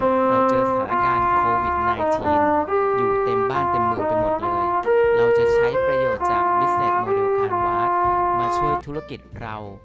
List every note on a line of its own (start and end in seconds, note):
0.00 0.88 C4
0.88 1.98 F4
1.98 2.20 D#4
2.23 2.67 D4
2.67 3.53 G4
3.53 3.97 F4
3.98 4.41 D#4
4.41 4.84 F4
4.84 5.72 A#4
5.72 6.16 C5
6.19 7.06 F4
7.06 7.50 G4
7.50 8.81 F4